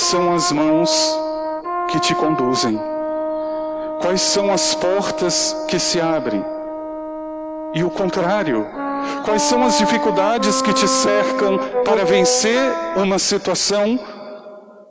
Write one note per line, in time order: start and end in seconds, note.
0.00 0.54 F4
0.54 1.63 D#4
1.63 2.72 F4
2.72 8.72 D#4
8.74 9.26 C#4
9.26 10.35 D4
10.35 11.71 C4
11.71 11.84 B3
11.84 11.98 A3
11.98 12.52 B3
12.54 13.09 E4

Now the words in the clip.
são as mãos que te conduzem? Quais são as portas que se abrem? E o contrário, quais são as dificuldades que te cercam para vencer uma situação?